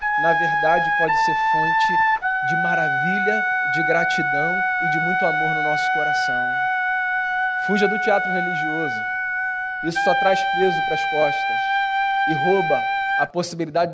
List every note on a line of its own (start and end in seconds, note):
0.00 1.07 G#5
1.07 2.18 A5
2.20 9.94 F#5
9.94 13.28 G5